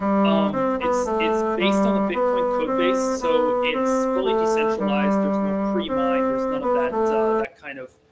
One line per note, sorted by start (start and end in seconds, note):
0.00 0.52 G3
0.52 0.79 C4
0.80 1.05 B3
1.05 1.58 A3
1.59 2.12 G3
2.12 2.65 B3
2.66 3.19 C4
3.20 3.73 B3
3.73 4.24 C4
4.24 4.77 A3
4.78 5.85 G3
5.87 6.61 C4
6.61 6.88 B3
6.91 7.44 A3